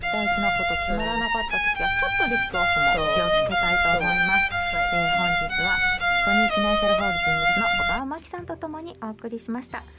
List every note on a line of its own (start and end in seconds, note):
0.02 0.99 F5
0.99 1.49 A#5
1.50 1.75 G#5
1.75 2.50 G5
2.53 2.97 F5
2.97 3.47 D#5
3.50 4.00 F5
4.00 4.50 G5
4.50 5.49 F5
5.49 5.99 F#5
6.00 6.50 F5
6.50 7.00 D#5
7.00 8.00 F5